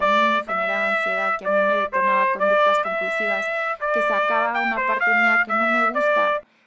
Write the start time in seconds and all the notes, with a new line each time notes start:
0.00 D5
0.47 E5
1.44 D5
1.92 C5
2.39 D5
2.83 E5
3.80 D5
4.53 G5
4.76 C5
4.99 F5
5.48 E5
5.94 D5